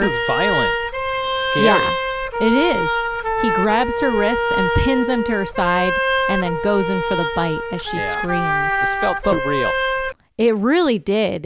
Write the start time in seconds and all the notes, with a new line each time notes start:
0.00 A#4
0.92 C5
2.32 A#4
3.23 A4
3.67 A#4
5.54 C5
6.44 A#4
7.85 G#4
8.27 G4
9.23 C5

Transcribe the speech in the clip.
This is violent. Scary. Yeah, it is. He grabs her wrists and pins them to her side and then goes in for the bite as she Yeah. screams. This felt But- too real. It really did.